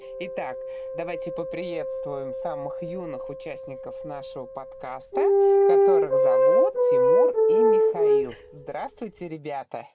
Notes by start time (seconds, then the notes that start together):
0.00 C5
5.12 G4
6.09 C5
6.74 B4
7.34 A4
7.95 G#4